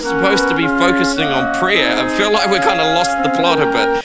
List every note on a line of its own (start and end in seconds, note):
0.00 0.28 A#3
0.00 1.15 C#4
0.00 0.60 F#4
0.00 0.57 A#4
0.28 0.57 B3
0.57 1.72 C#4
0.57 1.15 F4
0.57 1.15 G#4
1.15 1.73 A#3
1.15 1.72 F#4
1.15 2.31 D#5
1.72 2.29 C4
1.72 2.30 D#4
1.72 3.45 G#4
2.30 4.01 C#4
2.30 3.16 C#4
2.30 3.44 F5
3.16 3.44 C4
3.44 4.01 A#3
3.44 4.01 A#4
3.44 4.01 G5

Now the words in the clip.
supposed to be focusing on prayer. I feel like we kind of lost the plot a bit.